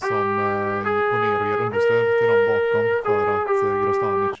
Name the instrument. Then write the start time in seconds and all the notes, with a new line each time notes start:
trombone
0.02 G4
0.85 G#4
1.72 A#4
3.04 G#4
3.46 G4